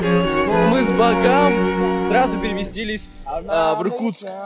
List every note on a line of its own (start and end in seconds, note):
0.00 0.24 F3
0.00 2.63 C#4
0.00 0.24 G#4
0.00 0.50 C#5
0.24 0.47 D#3
0.24 0.47 F#4
0.48 0.75 F3
0.48 0.72 G#4
0.48 0.74 B4
0.74 2.65 F#3
0.74 2.64 F#4
0.74 2.64 A#4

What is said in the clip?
Мы с Багам сразу переместились а, в Иркутск.